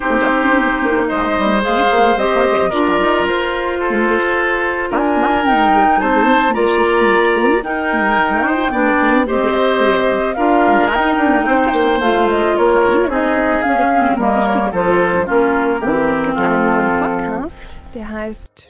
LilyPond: <<
  \new Staff \with { instrumentName = "flute" } { \time 4/4 \tempo 4 = 110 c''2 dis''4 f''4 | dis''4 d''4 c''2~ | c''4 gis''4 g''4 a''4 | ais''2 g''2~ |
g''4 dis''2 f''4 | g''2 f''8 dis''8 cis''4 | dis''4 f''4 dis''8 cis''8 c''4 | ais'2 a'2 | }
  \new Staff \with { instrumentName = "oboe" } { \time 4/4 g'2 c''2~ | c''4 ais'2 a'4~ | a'4 ais'2 c''4 | d''2 ais'4. c''8 |
d''4 c''2 ais'4~ | ais'4 c''2 ais'4 | gis'2 ais'4 a'4 | f'4 g'4 f'2 | }
  \new Staff \with { instrumentName = "clarinet" } { \time 4/4 dis'2. gis'4 | g'4 f'2.~ | f'2 dis'2 | f'2 dis'2 |
d'4 g'2 f'4 | dis'2 f'2 | dis'4 cis'8 c'8 ais4 f'4 | cis'4 c'2. | }
  \new Staff \with { instrumentName = "bassoon" } { \time 4/4 c'4. ais8 gis8 g8 gis8 ais8 | c'4 d'8 dis'8 f'2~ | f'4 d'4 dis'4 c'4 | ais2 dis'2 |
b4 c'2 d'4 | dis'8 d'8 c'8 ais8 a4 ais4 | c'4 cis'4 g4 f4 | ais4 e4 f2 | }
>>